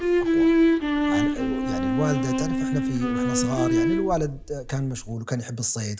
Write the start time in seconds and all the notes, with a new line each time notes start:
0.00 F4
0.25 E4
0.80 D4
1.36 C4
3.00 B3
3.57 E4